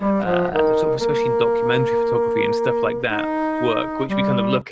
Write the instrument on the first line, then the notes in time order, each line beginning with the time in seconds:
bassoon
0.00 G3
0.24 F3
0.52 D#3
0.98 A#3
3.09 D#4
4.08 G3